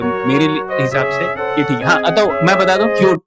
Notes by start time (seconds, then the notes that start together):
0.00 F#3 F#4 A#4 C#5
0.68 C5 D#5
0.90 C#3 G#4 C#5 E5
1.34 C#4 A4 C5 F#5
1.60 C#5
1.78 C4 G#4 D#5 G#5
2.05 F#5
2.27 C#4 C#5 E5
2.71 G#3 C5 D#5